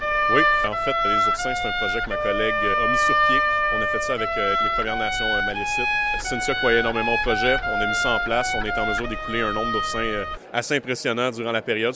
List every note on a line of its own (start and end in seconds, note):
0.00 0.69 D5
0.71 1.37 E5
1.37 2.06 F5
2.10 4.17 D5
4.17 4.86 E5
4.86 5.54 F#5
5.54 6.23 G#5
6.24 6.92 F#5
6.94 7.27 G#5
7.27 7.61 F#5
7.61 8.29 F5
8.29 8.64 F#5
8.66 9.01 F5
9.03 10.37 D#5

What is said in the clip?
Oui, en fait, les oursins, c'est un projet que ma collègue a mis sur pied. On a fait ça avec euh, les Premières Nations euh, malécites. Cynthia croyait énormément au projet. On a mis ça en place. On est en mesure d'écouler un nombre d'oursins euh, assez impressionnant durant la période.